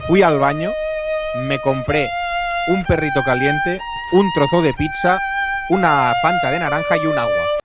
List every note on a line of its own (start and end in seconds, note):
0.00 1.87 D#5
1.87 2.83 F5
2.84 3.78 G5
3.78 4.74 A#5
4.77 5.72 G5
5.72 6.66 F5
6.66 7.60 D5